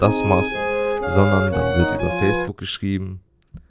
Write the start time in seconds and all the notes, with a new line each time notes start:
0.00 C4 D#4 G#4 G#5
0.50 G#3 G#4 C5
0.99 C#4 C#5 F5
1.48 A#3 C#4 F#5
1.76 D#4
1.98 F3 F4 G#5
2.25 B4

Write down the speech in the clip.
das machst, sondern dann wird über Facebook geschrieben,